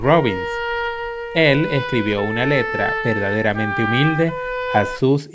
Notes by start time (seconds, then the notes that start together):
0.02 A#4
1.44 B4
2.16 A4
3.54 G4
4.27 B4